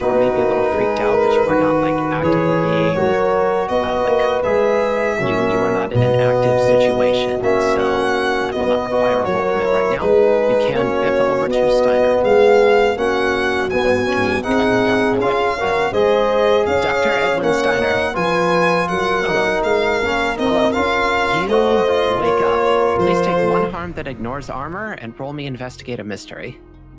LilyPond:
<<
  \new Staff \with { instrumentName = "violin" } { \time 4/4 \tempo 4 = 81 b'2. cis''4~ | cis''4 dis''4 e''2 | dis''2 e''8 fis''4 dis''8~ | dis''8 cis''4 b'4 cis''4 dis''8~ |
dis''8 f''4 fis''4 gis''4 fis''8~ | fis''8 f''4 dis''4 f''4 fis''8~ | fis''8 gis''4 fis''4 f''4 dis''8 | f''4 dis''4 cis''4 c''4 | }
  \new Staff \with { instrumentName = "horn" } { \time 4/4 fis'4 gis'8 ais'8 b'2 | ais'4 b'2 ais'4 | fis'1 | b'8 ais'4 gis'4 fis'4.~ |
fis'8 gis'4 fis'2 gis'8~ | gis'4 ais'8 c''4 cis''4.~ | cis''8 b'4 ais'2~ ais'8~ | ais'4 c''4 ais'4. a'8 | }
  \new Staff \with { instrumentName = "trombone" } { \time 4/4 dis'2 fis'4 gis'4 | fis'2 gis'4 cis'4 | b2 cis'4. b8 | fis'4 e'8 dis'4 cis'4 b8~ |
b4. cis'4 b8 cis'8 dis'8~ | dis'8 f'8 fis'8 gis'2 cis'8 | dis'8 f'4. dis'4 cis'8 dis'8 | f'4 fis'8 f'2~ f'8 | }
  \new Staff \with { instrumentName = "tuba" } { \time 4/4 b8 ais8 gis4 dis4 e4 | fis4 b8 ais8 gis4 fis4 | b,4 b4 ais4. b8~ | b8 fis4 gis4 ais4 b8~ |
b8 gis4 ais4 b4 c'8~ | c'8 cis'4 gis4 cis'4 ais8~ | ais8 f4 fis4 gis8 ais8 c'8 | cis'4 a4 ais4 f4 | }
>>